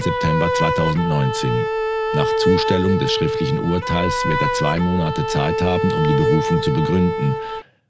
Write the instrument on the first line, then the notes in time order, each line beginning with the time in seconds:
violin
0.00 B4
0.96 A4
3.81 B4
4.78 A4